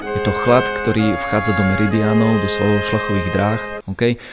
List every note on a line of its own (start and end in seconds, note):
0.00 0.96 G#3
0.00 3.81 G#4
0.00 0.99 C5
0.00 0.96 F#5
0.97 1.93 C#4
0.97 1.92 C#5
0.97 1.90 F5
1.90 3.81 G#3
1.90 3.81 C5
1.90 3.80 D#5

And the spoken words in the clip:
Je to chlad, ktorý vchádza do meridiánov, do svalov šlachových dráh, okay?